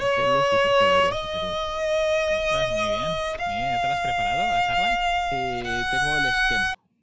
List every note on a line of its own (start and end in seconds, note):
0.00 1.11 C#5
1.11 3.38 D#5
3.38 5.63 F5
5.63 6.75 F#5